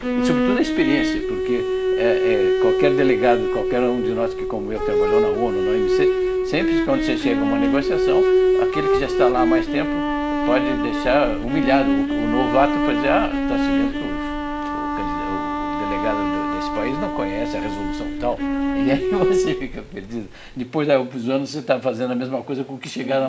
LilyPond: \new Staff \with { instrumentName = "viola" } { \time 4/4 \tempo 4 = 98 b4 dis'4 fis'2~ | fis'2.~ fis'8. gis'16~ | gis'8. fis'2 e'8 dis'8 cis'16~ | cis'8. fis'4. g'8 fis'8 e'8 d'16~ |
d'2~ d'8. cis'4 d'16~ | d'4.~ d'16 cis'4 d'4~ d'16~ | d'1~ | d'2 cis'4 fis'4 | }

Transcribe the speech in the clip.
E, sobretudo, a experiência, porque é, é, qualquer delegado, qualquer um de nós que, como eu, trabalhou na ONU, na OMC, sempre quando você chega a uma negociação, aquele que já está lá há mais tempo pode deixar humilhado o, o novato para dizer, ah, está se vendo que o, o, o, delegado do, desse país não conhece a resolução tal. E aí você fica perdido. Depois de alguns anos você está fazendo a mesma coisa com o que chegar na